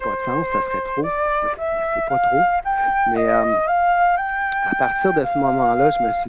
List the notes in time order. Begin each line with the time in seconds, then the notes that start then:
0.00 C5
1.02 D5
1.57 E5
2.08 F5
2.64 G5
3.16 D#5
3.67 F5
4.16 G5
5.22 F5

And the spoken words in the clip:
pas de sens, ça serait trop. Mais, mais c'est pas trop. Mais euh, à partir de ce moment-là, je me suis